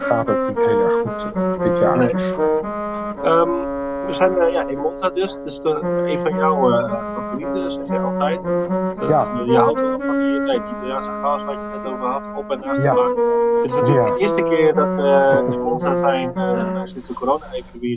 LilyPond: \new Staff \with { instrumentName = "bassoon" } { \time 4/4 \tempo 4 = 114 cis'8 c'8 ais4 gis8 fis8 f4 | fis8 dis8 gis4 cis2~ | cis2. f4 | fis4 gis4 cis4 fis4 |
f8 fis8 gis4 ais8 c'8 cis'4 | gis1 | cis'8 b8 ais4 b4 e4 | fis4 b,4 f4 fis4 | }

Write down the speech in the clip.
gaat ook niet heel erg goed dit jaar. Nee. Dus Ehm, we zijn eh, ja, in Monza dus. Het is de, een van jouw eh, favorieten, zeg je altijd. Ja. Je houdt wel van die, nee, die Italiaanse chaos waar je net over had, op en naast Ja. de baan. Dit is natuurlijk Ja. de eerste keer dat we in Monza zijn eh, sinds de corona-epidemie,